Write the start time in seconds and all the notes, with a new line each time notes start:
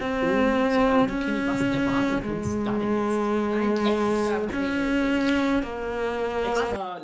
0.00 C4
1.08 C#4
2.22 G#3
4.52 C#4
5.62 A#3